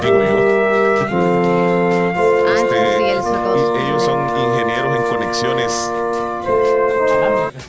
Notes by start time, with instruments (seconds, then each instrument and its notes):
0.00 tuba G3, trombone G4, horn A#4, trumpet E5
1.08 tuba F3, trombone C4, horn A4, trumpet F5
2.13 tuba A3, trombone F4, horn C5
3.23 tuba A#3, horn A#4, trumpet D5
6.43 tuba A3, horn C5, trumpet C5
6.98 trombone D#4